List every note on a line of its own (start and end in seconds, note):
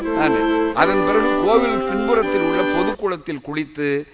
0.00 0.74 A3
0.00 0.73 E4
0.00 0.75 A4
0.00 0.76 C5
0.74 1.47 B3
0.74 1.49 D4
0.74 2.95 G4
0.74 1.45 D5
1.45 2.21 C4
1.45 1.82 E5
1.53 2.23 C4
1.85 2.21 F5
2.21 2.95 B3
2.21 2.95 D4
2.21 2.94 G5